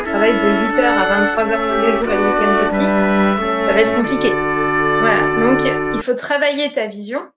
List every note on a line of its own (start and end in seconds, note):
0.00 0.71 C#4
0.00 0.67 E4
0.00 1.70 A4
0.00 0.72 E5
0.67 1.34 D4
0.67 1.37 D4
0.74 1.38 F#5
1.37 2.04 A3
1.37 2.03 C#4
1.37 2.04 E5
1.70 2.03 G4
2.03 2.36 B3
2.03 3.36 D4
2.03 2.71 F#4
2.03 2.72 D5
2.36 2.70 A3
2.70 3.37 G3
2.70 3.38 B4
2.70 4.03 E5
3.36 4.04 A3
3.36 4.02 C#4
3.36 6.01 A4
4.03 6.01 D3
4.03 6.01 F#4
4.03 6.01 D5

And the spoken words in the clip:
travailles de 8 heures à 23 heures tous les jours et le week-end aussi, ça va être compliqué. Voilà. Donc, il faut travailler ta vision